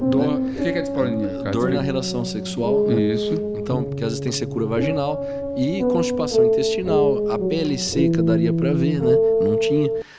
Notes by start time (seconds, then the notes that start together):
0.00 C4
0.57 C#4
1.60 F#3
2.62 G#3
3.70 C#3
4.78 C#4
5.79 B3
6.31 A3
6.87 G#3
7.38 F#3
7.94 E3
9.00 A3